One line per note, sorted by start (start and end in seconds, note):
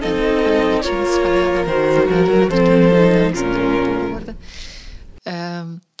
0.00 0.84 C4
0.00 0.83 D#4
0.00 0.83 A4
0.00 0.81 D#5
0.81 1.67 A#3
0.81 1.66 F4
0.81 2.49 A#4
0.81 1.65 C#5
1.66 2.08 D#3
1.66 2.50 F#4
1.66 2.07 C5
2.10 2.27 F3
2.10 2.49 A#4
2.27 2.48 F#3
2.49 3.32 F3
2.49 2.92 C4
2.49 3.32 A4
2.49 3.32 C5
2.92 3.34 D#4
3.32 4.16 A#2
3.32 4.18 C#4
3.32 4.17 F4
3.32 4.18 A#4